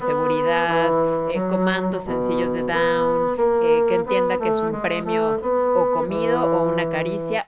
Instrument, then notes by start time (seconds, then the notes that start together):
bassoon
0.00 B3
0.67 E3
1.33 F#3
2.05 B2
2.72 B3
3.36 A#3
4.05 B3
4.39 A3
4.71 G#3
5.04 A3
5.42 B3
6.08 E3